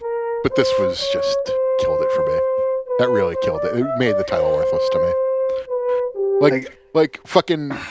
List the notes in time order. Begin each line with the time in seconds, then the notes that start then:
0.00 A#4
0.50 C5
0.99 C#5
1.45 C5
2.86 B4
3.33 C5
3.54 D5
3.80 E5
4.05 D5
4.28 C5
5.67 B4
6.14 G4